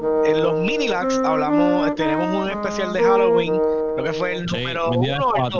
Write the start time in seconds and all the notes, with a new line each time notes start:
0.00 D#3
0.99 C4
1.46 D4
1.97 D#4
2.48 G#3
2.96 A#3
3.44 D#3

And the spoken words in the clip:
en los Minilags hablamos, tenemos un especial de Halloween. Creo que fue el Sí, número uno o el cuatro.